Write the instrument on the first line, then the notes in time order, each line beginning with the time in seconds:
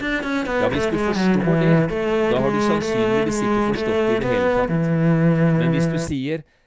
cello
0.00 D4
0.23 C#4
0.45 B3
0.74 A3
0.92 G#3
1.15 F#3
1.43 E3
1.89 A3
2.36 G#3
2.81 A3
3.27 G#3
3.75 A3
4.22 B3
4.68 E3